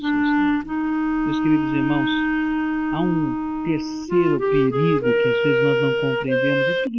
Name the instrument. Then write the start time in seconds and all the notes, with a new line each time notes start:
clarinet
0.00 D4
0.64 D#4
4.08 F4
4.38 G4
4.69 G#4
5.01 A#4
6.27 C5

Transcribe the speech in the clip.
seu senhorio. Meus queridos irmãos, há um terceiro perigo que às vezes nós não compreendemos e tudo